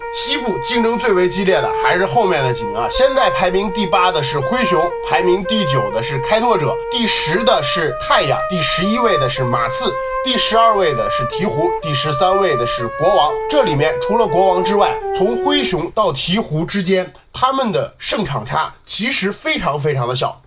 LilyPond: \new Staff \with { instrumentName = "flute" } { \time 4/4 \tempo 4 = 122 ais'2. a'4 | ais'2 c''4 ais'4~ | ais'4 c''4 ais'4 c''4 | ais'2. c''8 d''8 |
dis''2 d''4 c''4~ | c''2 d''4 a'4 | d''2 cis''4 a'4 | b'4 a'4. g'8 fis'4 | }